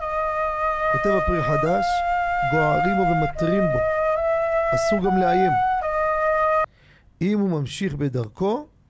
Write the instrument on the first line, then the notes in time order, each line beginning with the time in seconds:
flute
0.00 D#5
1.65 F5
3.35 D#5
4.16 E5
5.02 F#5
5.81 D#5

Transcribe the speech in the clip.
כותב הפרי חדש, גוערים בו ומתרים בו. אסור גם לאיים. אם הוא ממשיך בדרכו,